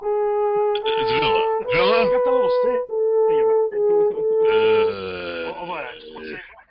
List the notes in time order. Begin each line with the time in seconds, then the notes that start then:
0.01 G#4
0.82 A4
1.64 B4
2.89 A4
3.71 G#4
4.13 A4